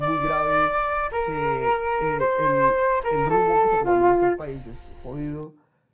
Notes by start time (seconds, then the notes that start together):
0.00 D5
1.11 A#4
2.19 C5
3.04 A#4
3.29 A4
3.84 F4